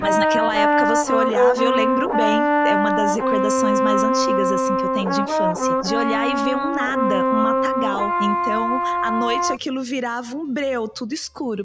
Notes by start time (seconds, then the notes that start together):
0.01 D#4
0.53 D4
1.06 C4
1.33 B3
1.56 C4
2.12 D4
3.20 C4
5.07 C#4
5.28 D#4
5.58 C4
5.84 C#4
6.91 C4
7.98 F4